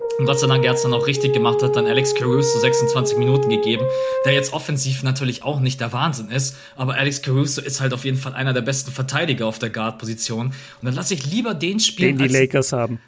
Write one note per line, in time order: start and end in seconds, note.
0.00 1.12 A#4
1.12 2.24 G#4
2.24 2.98 A#4
2.98 3.73 G#4
3.75 4.48 C5
4.48 12.36 C#5